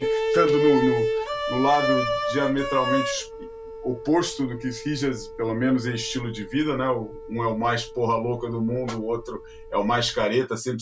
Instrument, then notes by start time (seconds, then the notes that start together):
violin
0.00 A4
1.26 D5
2.58 C#5
3.18 A4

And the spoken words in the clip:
tanto no, no, no lado diametralmente oposto do que Richards, pelo menos em estilo de vida, né? Um é o mais porra louca do mundo, o outro é o mais careta, sempre